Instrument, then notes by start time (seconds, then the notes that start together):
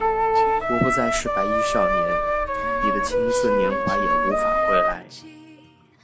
flute
0.00 A4
0.60 E5
1.25 D5
2.47 C#5
3.10 B4
3.70 C#5
4.30 D#5